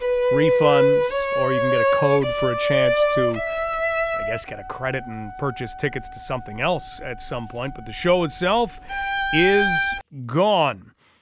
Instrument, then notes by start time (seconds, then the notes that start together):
violin
0.00 B4
1.10 C#5
2.22 D5
3.34 E5
4.44 F#5
8.88 G5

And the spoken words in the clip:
refunds, or you can get a code for a chance to, I guess, get a credit and purchase tickets to something else at some point. But the show itself is gone.